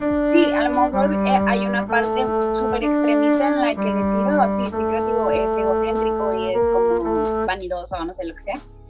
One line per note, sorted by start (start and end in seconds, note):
0.00 0.91 D4
0.92 1.86 G3
1.87 2.80 A3
2.80 3.74 D4
3.75 4.69 G3
4.71 6.52 A3
6.52 6.99 A#3
7.04 7.47 A3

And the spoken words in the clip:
Sí, a lo mejor eh, hay una parte súper extremista en la que decir, oh, sí, soy creativo es egocéntrico y es como vanidoso o no sé lo que sea.